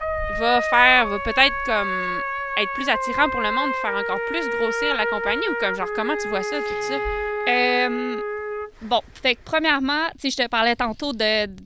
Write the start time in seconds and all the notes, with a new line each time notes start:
0.00 D#5
0.95 C#5
2.92 C5
3.86 A#4
5.81 G#4